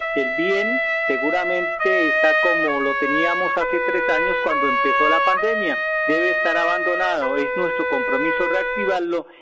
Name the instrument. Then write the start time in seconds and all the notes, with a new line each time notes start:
trumpet
0.00 E5
1.79 D#5
2.67 C#5
3.59 B4
4.49 C#5
5.36 D#5
7.21 B4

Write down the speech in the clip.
El bien seguramente está como lo teníamos hace tres años cuando empezó la pandemia. Debe estar abandonado. Es nuestro compromiso reactivarlo